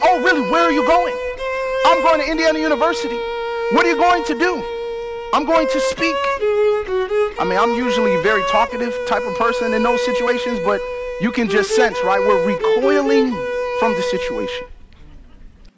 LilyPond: \new Staff \with { instrumentName = "violin" } { \time 4/4 \tempo 4 = 131 b'2. c''4~ | c''4 ais'2.~ | ais'1 | c''4 cis''4 gis'4 fis'8 gis'8 |
ais'4 b'4 cis''4 b'4~ | b'1~ | b'4 g'8 a'8 b'4. a'8 | g'8 a'8 b'2. | }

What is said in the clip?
Oh, really? Where are you going? I'm going to Indiana University. What are you going to do? I'm going to speak. I mean, I'm usually very talkative type of person in those situations, but you can just sense, right? We're recoiling from the situation.